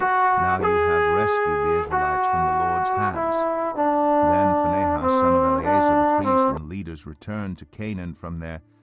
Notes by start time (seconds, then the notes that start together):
0.00 F#4
0.62 G#4
1.91 F#4
3.14 E4
3.75 D4
5.00 C4
5.63 D4
6.23 C4